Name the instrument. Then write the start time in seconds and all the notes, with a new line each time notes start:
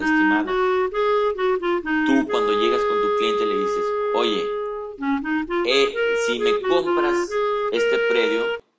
clarinet
0.00 D#4
0.44 F#4
0.91 G#4
1.35 F#4
1.59 F4
1.82 D#4
2.26 G#4
4.98 C#4
5.21 D#4
5.47 F4
5.67 G#4
5.93 A#4
6.37 G#4
6.61 F#4
6.82 F4
7.27 G#4
7.74 A#4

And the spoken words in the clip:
estimada. Tú cuando llegas con tu cliente le dices, oye, eh, si me compras este predio